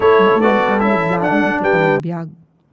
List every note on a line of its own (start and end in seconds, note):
0.00 0.40 A3
0.00 0.41 E4
0.00 1.61 A4
0.00 0.40 C#5
0.40 0.81 B3
0.40 0.80 F#4
0.40 0.80 D5
0.80 1.21 C#4
0.80 1.20 E4
0.80 1.20 E5
1.20 2.00 D4
1.20 1.61 D4
1.20 1.62 F#5
1.62 2.00 G3
1.62 2.00 B4
1.62 2.00 G5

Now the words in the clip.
maiyan anod laang iti panagbiag.